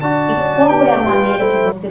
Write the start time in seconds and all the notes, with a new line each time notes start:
0.00 D4 F#4 D5 A5
0.36 C#4
0.68 B3 G4 G5
1.04 G3 F4 B4
1.38 A3 E4 C5